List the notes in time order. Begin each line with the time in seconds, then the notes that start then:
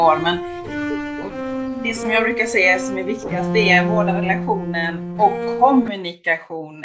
0.00 F4
0.67 D4
1.30 C4
1.95 A#3
2.58 C4
3.29 F3
5.22 A#3